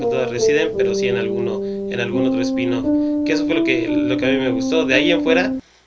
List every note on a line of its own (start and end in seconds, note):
0.00 0.35 A#3
0.37 0.72 A3
0.74 2.12 G3
2.12 2.81 C4
2.83 3.51 D4
3.51 3.85 E4
3.85 4.20 D4
4.21 4.91 C4
4.91 5.25 D4
5.25 5.59 C4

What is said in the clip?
contado de Resident, pero sí en alguno, en algún otro spin-off. Que eso fue lo que, lo que a mí me gustó. De ahí en fuera,